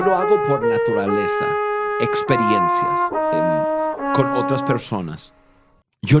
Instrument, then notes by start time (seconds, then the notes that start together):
trombone
0.00 F#4
0.19 G#4
0.61 A#4
1.06 G#4
2.27 F4
3.13 D#4
3.97 C#4